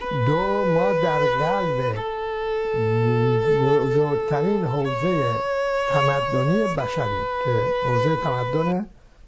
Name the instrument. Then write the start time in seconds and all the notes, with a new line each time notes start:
violin
0.00 B4
1.96 A4
4.84 C#5
6.79 B4